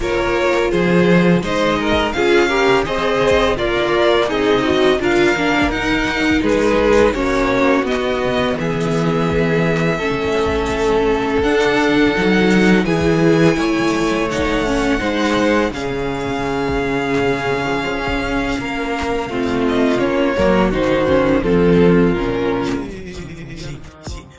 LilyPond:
<<
  \new Staff \with { instrumentName = "violin" } { \time 4/4 \tempo 4 = 84 cis''4 c''4 dis''4 f''4 | dis''4 d''4 dis''4 f''4 | fis''4 b'4 cis''4 dis''4 | e''1 |
fis''2 gis''2 | fis''2 f''2~ | f''2.~ f''8 dis''8 | cis''4 c''4 a'4 ais'4 | }
  \new Staff \with { instrumentName = "violin" } { \time 4/4 ais'4 gis'4 c''8 ais'8 gis'8 ais'8 | c''4 f'4 dis'4 ais'4~ | ais'4 gis'4 fis'2 | gis'2 a'2~ |
a'2 gis'4 cis''4~ | cis''4 c''4 gis'2~ | gis'2 ais'4 f'4~ | f'8 ais'8 fis'4 f'2 | }
  \new Staff \with { instrumentName = "viola" } { \time 4/4 f'2 dis'4 f'8 g'8 | gis'4 ais'4 gis'8 fis'8 f'8 d'8 | dis'2 cis'4 b4~ | b2 cis'2 |
d'4 dis'4 e'2 | dis'8 cis'8 dis'4 cis'2~ | cis'2. c'4 | cis'8 ais8 dis'8 cis'8 c'4 cis'4 | }
  \new Staff \with { instrumentName = "cello" } { \time 4/4 ais4 f4 gis4 cis'4 | c'4 ais4 c'4 d'8 ais8 | dis'4 gis4 ais4 b4 | e2 a2 |
d'4 fis4 e4 a4~ | a4 gis4 cis2~ | cis4 cis'4 ais4 a4 | ais8 fis8 dis4 f4 ais,4 | }
>>